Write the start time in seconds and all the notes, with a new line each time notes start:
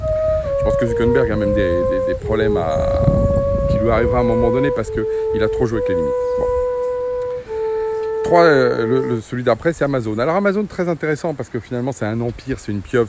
0.00 D#5
0.43 C#5
0.86 A#4
1.32 C5
2.21 G#4
2.63 C#5
3.93 B4
4.84 A4
5.71 B4
7.46 A4